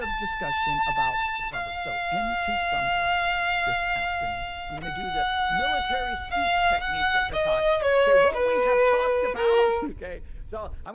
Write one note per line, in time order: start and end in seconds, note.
0.00 1.51 A5
1.52 4.80 F5
4.81 6.30 F#5
6.30 6.80 F5
6.80 7.31 F#5
7.32 7.82 D#5
7.82 8.32 C#5
8.33 9.34 B4
9.36 9.86 A#4